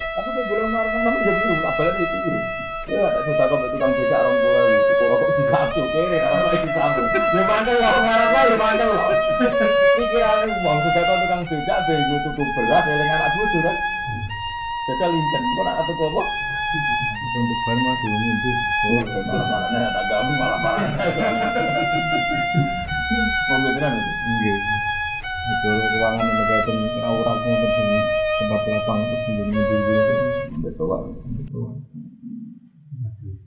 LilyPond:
\new Staff \with { instrumentName = "violin" } { \time 4/4 \tempo 4 = 63 e''2. dis''4 | cis''2 dis''4 e''4 | fis''8 e''8 dis''4 cis''8 dis''8 f''4 | fis''4 gis''2 ais''4~ |
ais''4 gis''4 ais''4 gis''4 | fis''2 f''2 | fis''4 gis''4. fis''4 e''8 | dis''2. cis''4 | }